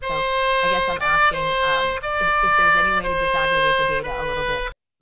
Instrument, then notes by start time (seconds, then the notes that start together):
oboe
0.02 C5
1.00 D5
1.33 C5
2.02 D5
3.03 C5
4.02 B4